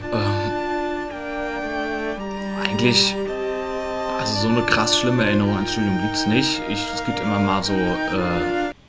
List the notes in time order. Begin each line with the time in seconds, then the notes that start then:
0.00 D4 F4 D5 A5
1.10 A#3 D4 G5
1.62 A3
2.16 G3 G4 A#5
3.26 C4 D#5 A5
4.34 D4 F4 D5
5.15 C5
5.45 D#4 A#4 G5
5.99 D#4
6.53 A#3 F5
7.07 D4
7.64 D#4 G5
8.15 D4 F4 F5